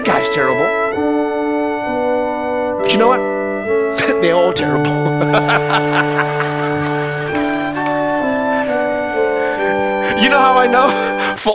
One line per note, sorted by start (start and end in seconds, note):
0.00 0.92 C#4
0.00 0.92 E4
0.00 1.82 A4
0.00 0.91 E5
0.91 1.85 D4
0.91 3.66 D4
0.91 2.73 F#5
1.83 2.77 B3
1.83 3.65 B4
2.78 3.64 G3
2.78 4.56 E5
3.64 4.55 A3
3.64 4.57 C#4
3.64 7.75 A4
4.55 7.28 D3
4.55 7.32 D4
4.55 7.27 F#5
7.27 8.21 D4
7.27 7.75 E4
7.27 7.73 G5
7.75 8.20 F#4
7.75 9.13 D5
7.75 8.66 A5
8.21 8.66 C4
8.21 8.65 E4
8.65 9.12 B3
8.65 11.36 D4
8.65 9.58 F#5
9.12 9.56 A3
9.12 9.56 C5
9.56 11.36 G3
9.56 11.36 B4
9.56 11.36 G5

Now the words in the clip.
guy's terrible. But you know what? They're all terrible. You know how I know? For